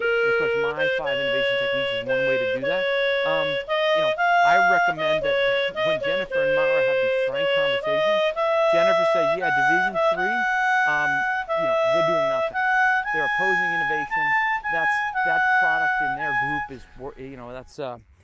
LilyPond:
\new Staff \with { instrumentName = "clarinet" } { \time 4/4 \tempo 4 = 115 ais'4. c''8 cis''2 | c''4 cis''2 dis''4 | f''4. dis''8 cis''4 dis''8 cis''8 | c''2 cis''4 dis''4 |
e''2 fis''4 e''8 fis''8~ | fis''2 e''2 | fis''4 gis''2 a''4 | gis''4 fis''2 gis''4 | }